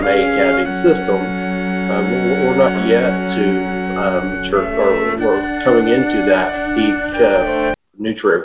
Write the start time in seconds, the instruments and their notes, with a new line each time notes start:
0.00 cello C#4, horn G#4, trumpet F5
0.65 cello F#3, horn A4, trumpet F#5
4.53 cello A3, trumpet E5
5.17 cello D4, trumpet F#5
7.12 cello A#3, horn A#4, trumpet G5
7.41 cello A3, horn C5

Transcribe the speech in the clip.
May calving system, um, we're not yet to um, mature or we're coming into that peak uh, nutrient